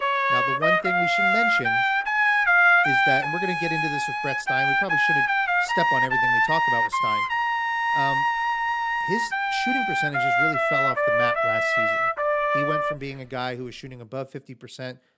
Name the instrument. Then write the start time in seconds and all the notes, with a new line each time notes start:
trumpet
0.00 C#5
0.60 D#5
0.84 F5
1.64 G5
2.05 G#5
2.46 F5
2.84 G5
3.22 G#5
4.45 G5
4.88 G#5
5.27 G5
5.47 F5
5.68 A#5
6.09 A5
6.47 A#5
6.91 C6
7.29 A#5
9.30 G5
10.13 F5
10.53 E5
10.95 D5
11.35 E5
12.17 D5